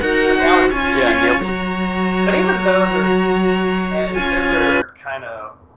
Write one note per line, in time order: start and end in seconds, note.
0.00 0.70 D#4
0.00 0.71 F#4
0.00 0.36 A#4
0.00 0.69 F#5
0.38 0.70 C5
0.70 1.40 C#4
0.70 1.41 F4
0.70 4.50 C#5
0.70 1.40 G#5
1.40 4.16 F#3
1.40 4.15 F#4
1.40 4.13 A#5
4.13 4.82 C#4
4.13 4.82 F4
4.13 4.82 G#5
4.52 4.82 B4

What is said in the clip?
But now it's Yeah, streaming. Nielsen. But even those are those are kind of